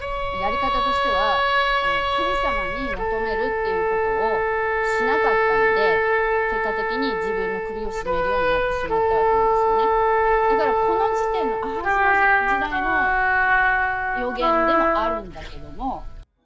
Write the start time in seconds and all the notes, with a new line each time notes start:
0.00 C#5
2.97 A4
8.05 B4
8.89 A4
11.83 G4
12.70 F#4
14.39 E4